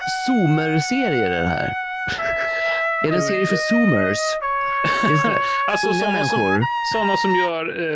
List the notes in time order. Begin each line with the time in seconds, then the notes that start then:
0.00 F#5
2.17 E5
3.10 D#5
4.40 C#5
5.70 G#5
6.61 A#5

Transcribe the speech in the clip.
Zoomer-serie det här? Är det en serie för Zoomers? Det alltså, unga sådana som, sådana som gör,